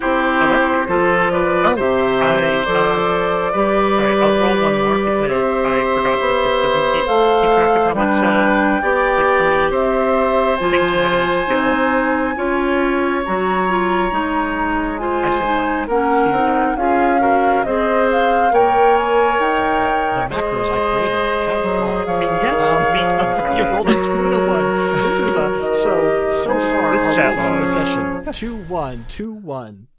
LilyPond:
<<
  \new Staff \with { instrumentName = "flute" } { \time 4/4 \tempo 4 = 68 c''4. d''8 e''4 d''4~ | d''2 e''2 | f''4 g''2 e''4 | gis''2. ais''4~ |
ais''4 gis''4 fis''4 f''4 | dis''8 f''8 g''8 gis''8 g''4 dis''4~ | dis''4 f''2 cis''4~ | cis''4 dis''4 c''4 cis''4 | }
  \new Staff \with { instrumentName = "oboe" } { \time 4/4 g'4 a'8 b'8 c''2 | b'2 c''2~ | c''4 b'4 d''4 c''4~ | c''2 cis''2~ |
cis''4 c''4 ais'4 gis'8 ais'8 | c''4 cis''2 c''4~ | c''4 cis''4. b'8 ais'4~ | ais'2 gis'2 | }
  \new Staff \with { instrumentName = "clarinet" } { \time 4/4 e'4 f'4 g'4 a'4 | g'1 | a'4 d'4 g'2 | f'4 dis'4 f'4 fis'8 f'8 |
dis'4 f'8 dis'8 cis'8 dis'8 f'8 fis'8 | gis'4 ais'2 gis'4~ | gis'2. fis'4~ | fis'4~ fis'16 g'8. dis'4 cis'4 | }
  \new Staff \with { instrumentName = "bassoon" } { \time 4/4 c'4 f4 c4 f4 | g2 c'4 b4 | a4 g4 b4 c'4 | f4 c'4 cis'4 fis4 |
gis2 ais8 c'8 cis'4 | c'4 ais4 dis'4 gis4~ | gis8 fis8 f8 dis8 f8 cis8 fis4~ | fis4 dis4 gis4 f4 | }
>>